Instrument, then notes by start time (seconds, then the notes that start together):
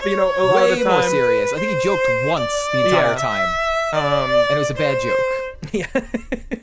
violin
0.00 C#5
0.77 B4
1.56 C5
2.36 D5
3.16 E5
3.93 D5
4.75 C5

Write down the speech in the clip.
You know, a lot of Way the time. more serious. I think he joked once the entire Yeah. time, Um, and it was a bad joke. yeah.